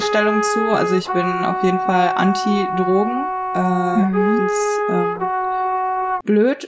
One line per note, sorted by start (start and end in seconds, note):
0.00 1.02 G#4
1.06 4.12 F#4
4.12 5.16 G#4
5.20 6.21 F#4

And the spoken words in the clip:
Stellung zu. Also ich bin auf jeden Fall anti-Drogen. Äh, Mhm. find's, ähm, blöd